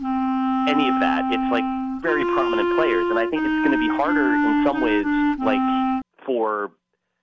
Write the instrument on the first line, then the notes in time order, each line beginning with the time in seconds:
clarinet
0.00 C4
2.05 F4
3.32 D#4
4.05 D4
4.71 D#4
5.02 D4
5.37 C4